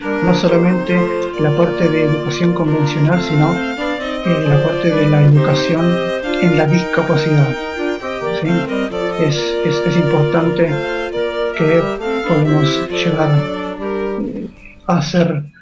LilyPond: <<
  \new Staff \with { instrumentName = "violin" } { \time 4/4 \tempo 4 = 135 ais'4 c''2 d''4~ | d''2 ais'4 f''4~ | f''4 dis''4 d''2 | c''4 dis''4 f''4 g''4~ |
g''2. f''8 dis''8 | d''8 dis''8 d''2. | f''4 d''4 e''4 f''4 | e''4 d''2 ais'4 | }
  \new Staff \with { instrumentName = "clarinet" } { \time 4/4 d'4 g'8 dis'8 f'2~ | f'1 | c''8 d''4 c''4. b'4 | g'4 c''4. ais'4.~ |
ais'2 dis''8 d''8 c''8 ais'8 | a'4 ais'2. | c''4 ais'2 a'4 | g'4 a'2 g'4 | }
  \new Staff \with { instrumentName = "viola" } { \time 4/4 ais2 a4 ais4~ | ais2 d'4 c'4~ | c'8 d'8 dis'8 g'8 gis'8 f'8 d'8 dis'16 f'16 | dis'4 g'4 f'4 dis'4~ |
dis'4. f'8 g'4 c'4 | f'1~ | f'2 g'4 c'8 d'8 | e'4 f'8 e'8 d'2 | }
  \new Staff \with { instrumentName = "bassoon" } { \time 4/4 g8 f8 dis8 c8 f4 ais,4~ | ais,2 ais4 a4~ | a8 b8 c'4 f4 g4 | c4 c'4 d'4 dis'4 |
dis4 dis'8 d'8 c'8 ais8 a8 g8 | f4 ais2. | a4 ais4 a8 g8 a8 b8 | c'4 f4 fis4 g4 | }
>>